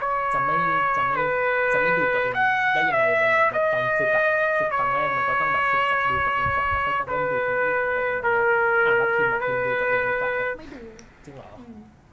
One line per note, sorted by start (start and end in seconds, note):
0.00 1.16 C#5
1.16 2.33 B4
2.34 2.92 F#5
2.92 3.51 E5
3.53 4.71 D#5
4.71 7.06 C#5
7.07 8.23 B4
8.23 9.40 A#4
9.40 10.58 B4